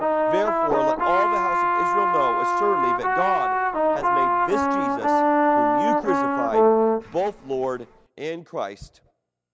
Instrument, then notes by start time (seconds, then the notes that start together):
trombone
0.00 D#4
0.45 E4
0.72 D#4
0.99 F4
3.02 F#4
3.73 D#4
4.02 F4
4.50 C#4
5.02 D4
6.04 C#4
6.50 A3